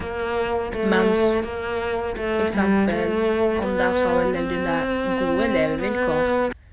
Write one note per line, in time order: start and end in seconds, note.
0.00 0.72 A#3
0.73 1.43 A3
1.43 2.16 A#3
2.16 2.52 A3
2.53 2.89 G3
2.91 3.62 A3
3.62 4.34 B3
4.34 5.79 C4
5.79 6.51 B3